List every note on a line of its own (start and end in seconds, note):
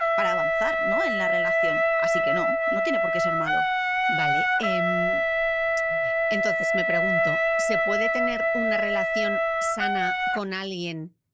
0.00 3.46 E5
3.46 4.62 F#5
4.62 9.79 E5
9.79 10.36 F#5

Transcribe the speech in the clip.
para avanzar, ¿no? En la relación. Así que no, no tiene por qué ser malo. Vale. em, entonces me pregunto, ¿se puede tener una relación sana con alguien